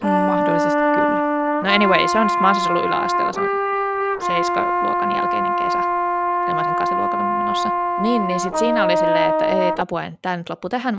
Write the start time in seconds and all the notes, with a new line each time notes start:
0.02 D4
1.66 F4
3.35 G4
4.19 F4
8.52 D#4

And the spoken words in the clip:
Mahdollisesti kyllä. No anyway, se on, mä oon siis ollut yläasteella, se on seiska-luokan jälkeinen kesä. Eli mä olisin kasiluokalle menossa. Niin, niin sit siinä oli silleen, että ei tapua, tämä nyt loppu tähän.